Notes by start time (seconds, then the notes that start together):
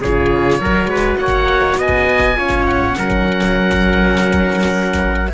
0.00 C#3 F4 G#4 C#5
0.60 F#3 F#4 A#4
0.85 G#3 B4
1.17 A#3 C#5 F#5
1.77 B3 D#5 G#5
2.36 C#4 F4 C#5
2.65 F#5
2.93 F#3 C#4 A#4